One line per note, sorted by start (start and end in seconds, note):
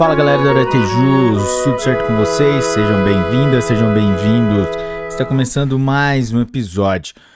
0.00 0.24 C#4
0.00 0.44 F4
0.00 0.65 C#5
0.00 0.44 G#5
0.24 0.46 B3
0.44 0.68 A#3
0.44 1.78 F#4
0.44 1.33 A#5
0.65 0.90 G#3
0.65 0.87 B4
0.87 1.34 F#3
0.87 1.32 C#5
1.33 1.80 B3
1.33 5.48 B4
1.33 1.77 D#5
1.77 5.49 E3
1.77 5.45 G#4
1.77 5.44 E5